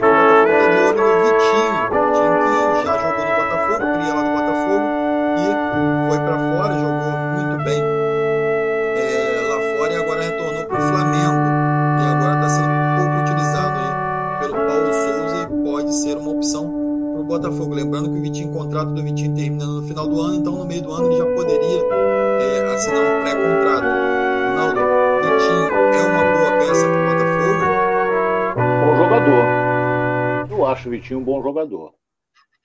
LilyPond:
<<
  \new Staff \with { instrumentName = "trumpet" } { \time 4/4 \tempo 4 = 63 a'8 b'8 cis''4 d''4 e''4 | fis''1 | e''2.~ e''16 d''8.~ | d''2.~ d''16 e''8.~ |
e''16 fis''2.~ fis''8.~ | fis''2. e''4~ | e''4 fis''4 d''4 b'4 | cis''2 b'2 | }
  \new Staff \with { instrumentName = "horn" } { \time 4/4 e'4 a'4 gis'4 a'4~ | a'1~ | a'1~ | a'1~ |
a'1~ | a'2 b'2 | a'8 g'8 fis'2 b'4~ | b'4 ais'4 fis'2 | }
  \new Staff \with { instrumentName = "trombone" } { \time 4/4 cis'8 d'8 e'4 d'4 e'4 | d'1 | cis'2.~ cis'16 fis'8.~ | fis'2.~ fis'16 cis'8.~ |
cis'16 d'2.~ d'8.~ | d'1 | cis'2 b8 cis'8 d'4 | g'4 fis'8 e'8 d'2 | }
  \new Staff \with { instrumentName = "tuba" } { \time 4/4 a2 b4 cis'4 | d'2 d2 | a2.~ a16 d8.~ | d2~ d16 fis4 a8.~ |
a16 d'2 d4.~ d16~ | d4 d'8 cis'8 b8 a8 g4 | a4 ais4 b8 a8 g8 fis8 | e4 fis4 b,2 | }
>>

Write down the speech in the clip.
É que o Botafogo está de olho no Vitinho. Vitinho que já jogou no Botafogo, cria lá do Botafogo e foi para fora, jogou muito bem é, lá fora e agora retornou para o Flamengo. E agora está sendo pouco utilizado aí pelo Paulo Souza e pode ser uma opção para o Botafogo. Lembrando que o Vitinho, o contrato do Vitinho terminando no final do ano, então no meio do ano ele já poderia é, assinar um pré-contrato. Ronaldo, Vitinho é uma boa peça para o Botafogo? Bom jogador. Eu acho o Vitinho um bom jogador.